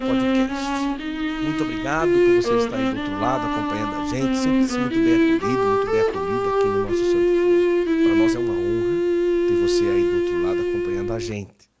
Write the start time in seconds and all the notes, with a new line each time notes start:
0.00 C4
0.48 C#4
0.98 D#4
2.00 F4
2.44 A#3
2.73 C4
2.95 D4
4.18 C4
4.69 B3
4.90 E4
5.41 G4
5.87 A4
6.13 G4
6.88 F4
7.86 E4
8.35 F4